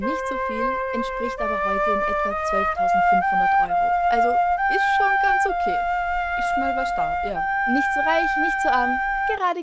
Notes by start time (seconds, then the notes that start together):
0.01 C5
1.37 D5
2.29 D#5
2.75 F5
3.20 G5
3.67 F5
4.57 G5
5.48 F5
7.34 G5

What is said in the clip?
nicht so viel, entspricht aber heute in etwa 12.500 Euro. Also ist schon ganz okay. Ist mal was da, ja. Nicht zu reich, nicht zu arm, gerade